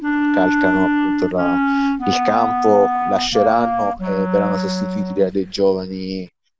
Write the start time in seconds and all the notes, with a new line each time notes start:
0.00 D4
1.34 C#4
1.98 B3
3.31 A#3
3.97 F#3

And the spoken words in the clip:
calcano appunto la- il campo, lasceranno e verranno sostituiti da dei giovani